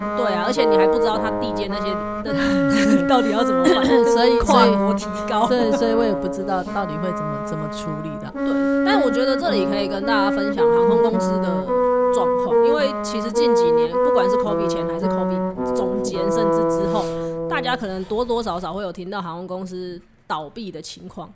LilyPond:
\new Staff \with { instrumentName = "bassoon" } { \time 4/4 \tempo 4 = 108 gis4 dis4 gis,4 gis4 | cis'2 c'4 ais4 | g4 gis4 cis2 | gis2. cis'4~ |
cis'4 cis4 cis'4 ais4 | fis4 b4. ais8 gis4 | ais4 b4 e4 fis4 | b,4 e2. | }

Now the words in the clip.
对啊，而且你还不知道他地接那些 的到底要怎么办， 所以跨国提高。对，所以我也不知道到底会怎么怎么处理的。对，但我觉得这里可以跟大家分享航空公司的状况，因为其实近几年不管是 COVID 前还是 COVID 中间，甚至之后，大家可能多多少少会有听到航空公司倒闭的情况。